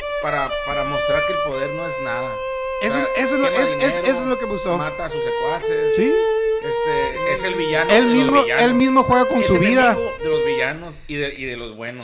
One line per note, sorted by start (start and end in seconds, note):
0.00 0.24 D5
0.24 0.49 E5
0.49 1.50 D5
1.52 5.08 C5
5.09 5.60 A#4
5.61 6.61 A4
6.61 7.12 A#4
7.15 7.38 C5
7.38 8.65 A#4
8.65 10.18 C5
10.18 10.69 A#4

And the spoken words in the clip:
para, para mostrar que el poder no es nada. Eso, O sea, eso, es lo, es, es- dinero, eso es lo que me gustó. Mata a sus secuaces. Sí. Este, es el villano. Él de los mismo, villanos. él mismo juega con Es su vida. de los villanos y de, y de los buenos.